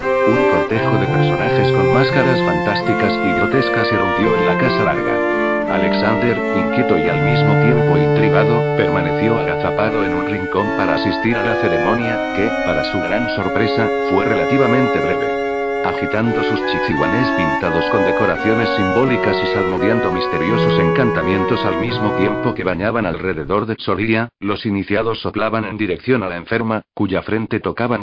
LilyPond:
<<
  \new Staff \with { instrumentName = "trumpet" } { \time 4/4 \tempo 4 = 85 c''4 g''2 a''4 | f''4 d''4 c''4 d''4 | e''4. f''4. fis''4~ | fis''2. a''4 |
gis''4 fis''2 f''4~ | f''2. fis''8 gis''8 | a''4 gis''4 fis''4 e''4 | dis''8 cis''2~ cis''8 b'4 | }
  \new Staff \with { instrumentName = "violin" } { \time 4/4 g'4 c''2.~ | c''4. ais'8 a'8 g'8 f'4 | ais'4 a'2.~ | a'1 |
d''4 dis''2 cis''4~ | cis''2. a'8 b'8 | cis''4 b'4 cis''4 ais'4 | b'2 ais'4 fis'4 | }
  \new Staff \with { instrumentName = "horn" } { \time 4/4 c'8 d'8 e'8 f'8 g'4 f'4~ | f'2~ f'8 e'8 d'4~ | d'4 cis'4 d'2~ | d'2. e'4 |
f'4 dis'8 cis'8 dis'4 gis'4~ | gis'2. fis'4 | e'4 d'4 cis'4 fis'4~ | fis'4 gis'4 fis'8 e'8 dis'4 | }
  \new Staff \with { instrumentName = "double bass" } { \time 4/4 c'4 c8 d8 c4 f4 | a4 ais4 f4 ais8 a8 | g4 a4 d2~ | d2 d'4 cis'4 |
b4 c'2 cis'4~ | cis'2. d'4 | cis'4 b4 ais4 fis4 | b4 e4 fis4 b,4 | }
>>